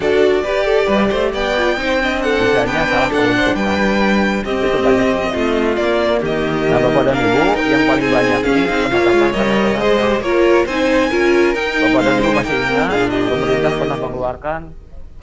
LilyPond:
<<
  \new Staff \with { instrumentName = "violin" } { \time 4/4 \tempo 4 = 135 d''2. g''4~ | g''4 fis''4 g''4 fis''4 | g''2 dis''2~ | dis''4 d''4 dis''2 |
f''4 g''4 gis''4 f''4~ | f''4 dis''2 cis''4 | gis''2 g''4 f''8 g''16 gis''16 | g''4 f''8 dis''2~ dis''8 | }
  \new Staff \with { instrumentName = "violin" } { \time 4/4 a'4 b'8 a'8 b'8 c''8 d''4 | c''8 dis''8 a'4 b'4 a'8 c''8 | b'2 g'2 | f'2 g'2 |
ais'2 gis'2 | cis''2 c''4 ais'4 | c''4 ais'2 c''4 | ais'4 gis'8 g'2~ g'8 | }
  \new Staff \with { instrumentName = "viola" } { \time 4/4 fis'4 g'2~ g'8 f'8 | dis'8 d'2.~ d'8~ | d'2 c'2~ | c'4 ais2. |
d'4 dis'2 cis'8 dis'8 | f'4 ais'4 gis'8 g'8 f'4 | dis'4 f'4 dis'2~ | dis'8 c'8 d'4 ais2 | }
  \new Staff \with { instrumentName = "cello" } { \time 4/4 d'4 g'4 g8 a8 b4 | c'2 b8 c'8 d'4 | g2 c'2 | a4 ais4 dis2 |
ais4 dis'4 c'4 cis'8 c'8 | ais8 gis8 g4 gis4 ais4 | c'4 cis'4 dis'4 gis4 | ais4 ais,4 dis2 | }
>>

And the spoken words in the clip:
lain, ya. Misalnya salah peruntukan, itu, itu banyak terjadi. Nah, Bapak dan Ibu, yang paling banyak ini penetapan tanah terlantar. Bapak dan Ibu masih ingat pemerintah pernah mengeluarkan